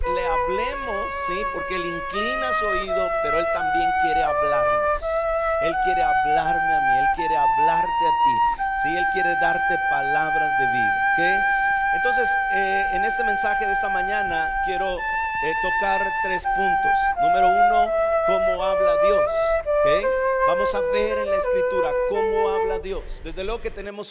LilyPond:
\new Staff \with { instrumentName = "flute" } { \time 4/4 \tempo 4 = 84 b'4 cis''2 dis''4 | e''4 fis''4 d''4 e''4 | fis''4 g''4 a''4 ais''4 | g''1~ |
g''1~ | g''4 a''2 g''4 | f''4 e''4 d''4 e''8 d''8 | c''4 b'8 c''16 d''16 b'4 a'4 | }